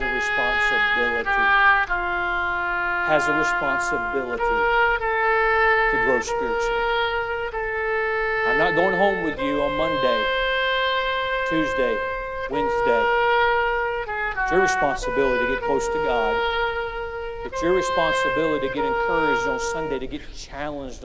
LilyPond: \new Staff \with { instrumentName = "oboe" } { \time 4/4 \tempo 4 = 96 gis'2 g'4 f'4~ | f'2. ais'4 | a'2 ais'2 | a'2. c''4~ |
c''1 | ais'2~ ais'8 gis'8 fis'4 | b'4 ais'2. | c''2 ais'2 | }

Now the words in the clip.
a responsibility, has a responsibility to grow spiritually. I'm not going home with you on Monday, Tuesday, Wednesday. It's your responsibility to get close to God. It's your responsibility to get encouraged on Sunday, to get challenged